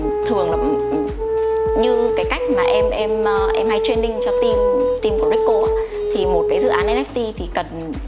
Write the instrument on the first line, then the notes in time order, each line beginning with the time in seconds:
horn
0.00 G#4
1.17 A4
2.36 B4
2.97 A4
4.13 B4
4.99 A4
5.88 G#4